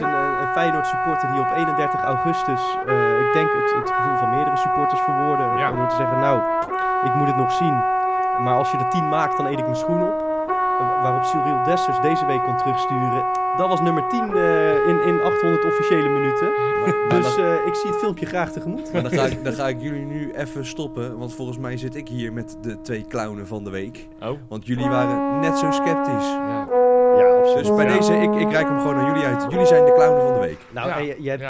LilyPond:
\new Staff \with { instrumentName = "trombone" } { \time 4/4 \tempo 4 = 63 fis'2. gis'4 | fis'2 e'4 fis'4~ | fis'2 dis'4 fis'4~ | fis'2. gis'4~ |
gis'2. dis'4~ | dis'1~ | dis'2 cis'2 | b4 gis4 cis'4 b4 | }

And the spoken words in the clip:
is een, een Feyenoord supporter die op 31 augustus, eh, ik denk het, het gevoel van meerdere supporters verwoorden. Ja. Door te zeggen, nou, ik moet het nog zien. Maar als je er 10 maakt, dan eet ik mijn schoen op. Waarop Cyril Dessers deze week kon terugsturen. Dat was nummer 10 eh, in, in 800 officiële minuten. Maar, maar dus eh, ik zie het filmpje graag tegemoet. maar dan, ga ik, dan ga ik jullie nu even stoppen. Want volgens mij zit ik hier met de twee clownen van de week. Oh, Want jullie waren net zo sceptisch. ja. Ja, absoluut. Dus bij Ja. deze, ik, ik reik hem gewoon aan jullie uit. Jullie zijn de clownen van de week. nou, Ja, je, je, hebt, ja.